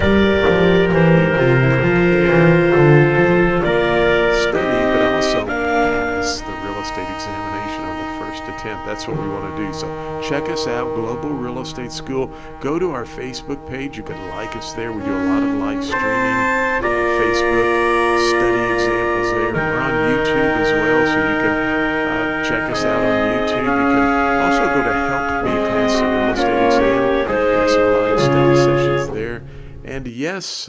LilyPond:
<<
  \new Staff \with { instrumentName = "clarinet" } { \time 4/4 \tempo 4 = 66 d''4 c''2. | d''4 dis''4 f''4 g''4~ | g''1~ | g''1~ |
g''4. a''4 ais''4.~ | ais''4. g''2~ g''8~ | g''4 dis''4 f''2 | dis''4 cis''4 c''4 cis''4 | }
  \new Staff \with { instrumentName = "trumpet" } { \time 4/4 ais'2. a'4 | ais'4 g'4 ais'2~ | ais'1~ | ais'1~ |
ais'4. c''4 d''4.~ | d''4. ais'2~ ais'8~ | ais'4 gis'2.~ | gis'8 fis'8 f'8 g'8 gis'2 | }
  \new Staff \with { instrumentName = "viola" } { \time 4/4 g'4. f'16 e'16 f'2~ | f'4 dis'4 d'4 dis'4~ | dis'1~ | dis'1~ |
dis'2~ dis'8 f'4.~ | f'4. dis'2~ dis'8~ | dis'2 cis'2 | c'4 cis'4 dis'4 f'4 | }
  \new Staff \with { instrumentName = "double bass" } { \time 4/4 g8 f8 e8 c8 f8 e8 d8 f8 | ais4 c'4 ais4 dis'4~ | dis'2 dis2~ | dis2.~ dis8 dis'8~ |
dis'8 cis'4 c'4 ais4.~ | ais4. dis2~ dis8~ | dis4 c'4 cis'2 | gis4 ais4 gis4 cis4 | }
>>